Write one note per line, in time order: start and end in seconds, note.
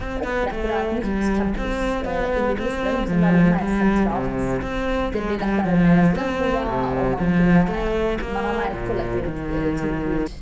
0.00 0.23 C4
0.23 0.49 B3
0.50 1.02 A3
1.03 1.54 G3
1.57 2.05 C4
2.05 2.56 B3
2.58 3.07 C4
3.07 3.59 F3
3.59 4.09 G3
4.09 4.61 C3
4.61 5.12 C4
5.13 5.39 G#3
5.41 5.64 G3
5.64 6.15 F3
6.15 6.66 C4
6.66 7.18 C3
7.18 7.67 F3
7.67 8.18 A3
8.21 8.72 A#3
8.72 9.23 A#2
9.25 10.28 D#3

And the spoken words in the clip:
og opprette da et nytt campus i Lillestrøm, som da blir mer sentralt. Det blir lettere med studentboliger, og man, kunne, man har mer kollektive eh, tilbud